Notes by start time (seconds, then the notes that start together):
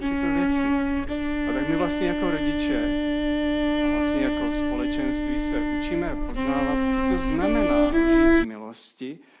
0.00 C#4
1.08 D4
6.34 C4
7.41 D4
7.92 E4